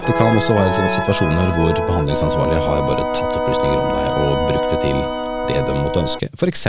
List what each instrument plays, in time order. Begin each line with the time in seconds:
0.00 bassoon E3, trombone E4, oboe G#4, violin G#5
0.54 bassoon F#3, oboe A4
1.05 bassoon G#3, oboe B4
1.55 bassoon A3
2.06 bassoon B3, trombone D#4, violin F#5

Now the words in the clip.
Det kan også være situasjoner hvor behandlingsansvarlige har bare tatt opplysninger om deg og brukt det til det de måtte ønske, f.eks.